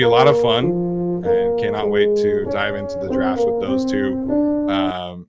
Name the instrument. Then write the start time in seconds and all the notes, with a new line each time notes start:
tuba
0.01 A#3
0.62 F3
1.24 A#3
1.80 G#3
2.45 C#4
3.09 C4
3.35 A#3
3.66 C4
4.29 D4